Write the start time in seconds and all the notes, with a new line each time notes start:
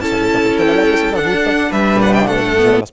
0.00 C#4 E4 A4 A5
0.58 G5
1.14 D4 F#5
1.69 G3 B4 E5
2.01 F#5
2.13 G5
2.26 A3 A4 F#5
2.57 B3